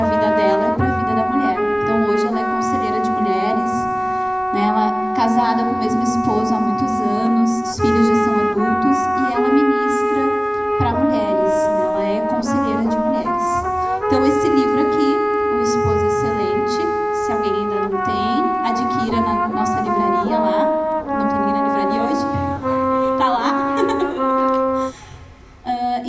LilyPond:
\new Staff \with { instrumentName = "trombone" } { \time 4/4 \tempo 4 = 77 dis'4 fis'4 gis'4 fis'4~ | fis'1~ | fis'2 gis'4 fis'4 | gis'2 dis'2 |
cis'8 dis'8 f'8 fis'8 gis'2~ | gis'2. fis'4~ | fis'8 f'8 fis'8 f'8 dis'4 cis'4~ | cis'4 c'4 cis'4 c'4 | }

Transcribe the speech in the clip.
a vida dela e para a vida da mulher. Então hoje ela é conselheira de mulheres, né? ela é casada com o mesmo esposo há muitos anos, os filhos já são adultos e ela ministra para mulheres, né? ela é conselheira de mulheres. Então esse livro aqui, O Esposo Excelente, se alguém ainda não tem, adquira na nossa livraria lá. Não tem ninguém na livraria hoje? Tá lá? Uh,